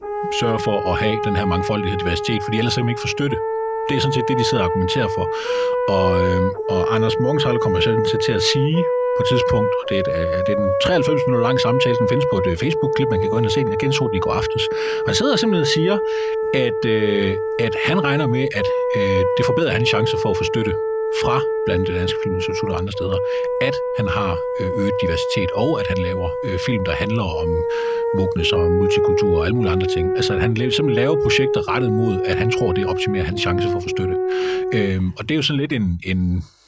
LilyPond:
\new Staff \with { instrumentName = "horn" } { \time 4/4 \tempo 4 = 55 gis'2. a'4~ | a'4 b'4 a'2 | b'4 cis''4 b'4. a'8~ | a'1~ |
a'4 b'4 a'2~ | a'4 b'2.~ | b'4 ais'4 gis'4 fis'4 | gis'4 fis'4. f'8 fis'4 | }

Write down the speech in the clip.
sørge for at have den her mangfoldighed og diversitet, fordi ellers kan man ikke få støtte. Det er sådan set det, de sidder og argumenterer for. Og, øh, og Anders Morgenshold kommer sådan set til at sige på et tidspunkt, og det er, øh, det er den 93 minutter lange samtale, den findes på et øh, Facebook-klip, man kan gå ind og se den. Jeg genså den i går aftes. Og han sidder simpelthen og siger, at, øh, at han regner med, at øh, det forbedrer hans chancer for at få støtte fra blandt det danske filminstitut og andre steder, at han har øh, øget diversitet, og at han laver øh, film, der handler om wokeness og multikultur og alle mulige andre ting. Altså, at han laver, simpelthen laver projekter rettet mod, at han tror, det optimerer hans chance for at få støtte. Øhm, og det er jo sådan lidt en, en